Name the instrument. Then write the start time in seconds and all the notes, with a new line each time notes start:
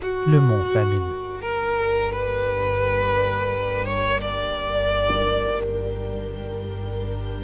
violin
0.02 F#4
1.41 A#4
2.12 B4
3.85 C#5
4.20 D5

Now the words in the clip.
le mont famine.